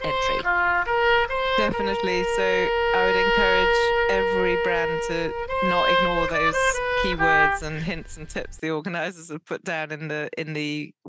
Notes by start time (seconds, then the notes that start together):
0.00 C5
0.43 F4
0.86 A#4
1.29 C5
1.72 A#4
5.48 C5
6.32 D5
6.52 C5
6.73 B4
7.18 G4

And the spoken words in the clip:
entry. Definitely. So I would encourage every brand to not ignore those keywords and hints and tips the organizers have put down in the in the